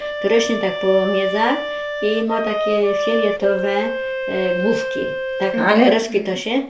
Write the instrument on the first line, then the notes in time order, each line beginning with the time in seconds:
clarinet
0.00 D5
2.27 D#5
2.81 D5
3.40 C5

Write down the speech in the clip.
To rośnie tak po miedzach i ma takie fioletowe e, główki. Tak Ale- rozkwita się,